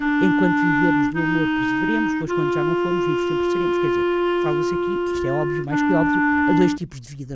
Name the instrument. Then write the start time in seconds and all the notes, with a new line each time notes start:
clarinet
0.00 D4
1.13 D#4
2.26 F4
5.68 D4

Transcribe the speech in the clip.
enquanto vivermos do amor, perseveremos, pois quando já não formos vivos, sempre seremos. Quer dizer, fala-se aqui, isto é óbvio, mais que óbvio, a dois tipos de vida,